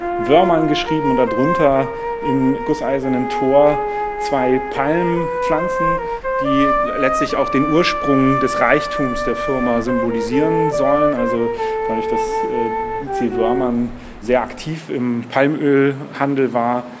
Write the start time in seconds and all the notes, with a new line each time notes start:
0.00 F4
0.85 A#4
1.26 C5
1.74 A#4
3.02 G#4
4.73 A#4
5.15 B4
5.58 C5
5.97 A#4
6.23 C5
6.44 D5
6.85 D#5
7.28 D5
9.86 C5
10.07 A#4
10.31 A4
10.71 D5
11.16 C5
11.36 A#4
11.57 A4
13.05 G4
13.27 F#4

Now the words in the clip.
Wörmern geschrieben und darunter im gusseisernen Tor zwei Palmpflanzen, die letztlich auch den Ursprung des Reichtums der Firma symbolisieren sollen. Also dadurch, dass äh, C. Wörmann sehr aktiv im Palmölhandel war.